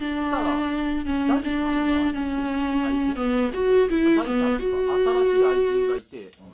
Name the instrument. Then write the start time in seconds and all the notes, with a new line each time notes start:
viola
0.00 D4
1.05 C#4
1.44 D4
2.14 C#4
3.15 B3
3.53 F#4
3.89 E4
4.25 B3
4.59 F#4